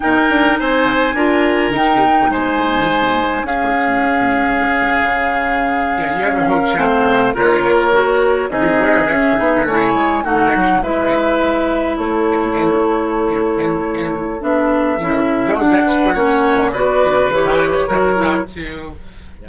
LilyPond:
<<
  \new Staff \with { instrumentName = "flute" } { \time 4/4 \tempo 4 = 104 g''4 gis''2 g''4 | gis''2 f''2~ | f''1~ | f''8. cis''2 dis''4 e''16~ |
e''8. gis''4 fis''4 e''4~ e''16~ | e''8. cis''2.~ cis''16~ | cis''4 e''2 fis''4~ | fis''4 d''4 cis''2 | }
  \new Staff \with { instrumentName = "oboe" } { \time 4/4 ais'4 c''4 ais'2 | c''2 gis'2~ | gis'2.~ gis'16 ais'8 c''16~ | c''8. ais'2 gis'4~ gis'16~ |
gis'8. cis''4 fis'4 b'4~ b'16~ | b'8. a'2.~ a'16~ | a'2.~ a'8 b'8 | cis''4 b'2 ais'4 | }
  \new Staff \with { instrumentName = "clarinet" } { \time 4/4 dis'2 f'4 dis'4~ | dis'2 cis'2~ | cis'2.~ cis'8. c'16~ | c'8. f'4 fis'4 dis'4 cis'16~ |
cis'16 dis'8 e'4 dis'4 e'4~ e'16~ | e'1~ | e'4 d'4 e'4 d'4 | cis'4 fis'4 g'4 fis'8 e'8 | }
  \new Staff \with { instrumentName = "bassoon" } { \time 4/4 dis'8 d'8 c'4 d'4 dis'4 | gis2 cis'2~ | cis'8. cis2 cis'4 a16~ | a8. ais2 c'4 cis'16~ |
cis'16 b8 a8 gis8 a8 fis8 gis4~ gis16~ | gis8. a2.~ a16~ | a4 b4 cis'4 d'4 | ais4 b4 e4 fis4 | }
>>